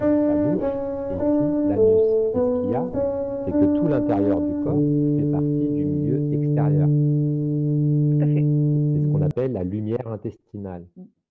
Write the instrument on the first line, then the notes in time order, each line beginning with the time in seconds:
tuba
0.00 D4
0.60 C#4
1.18 D4
1.75 A3
2.33 B3
2.93 C#4
3.51 D4
4.68 D3